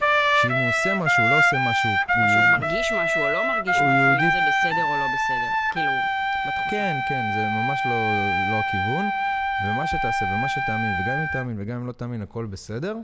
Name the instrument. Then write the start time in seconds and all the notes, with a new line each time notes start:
trumpet
0.00 D5
0.49 E5
1.05 F5
1.53 G5
2.08 F5
2.61 E5
3.66 F5
4.18 G5
4.70 A5
5.75 G5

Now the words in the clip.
שאם הוא עושה משהו, הוא לא עושה משהו. או שהוא יהודי- מרגיש משהו או לא מרגיש משהו, יהודי- אם זה בסדר או לא בסדר. כאילו, בתחושה. כן, כן, זה ממש לא, לא הכיוון, ומה שתעשה ומה שתאמין, וגם אם תאמין וגם אם לא תאמין, הכל בסדר.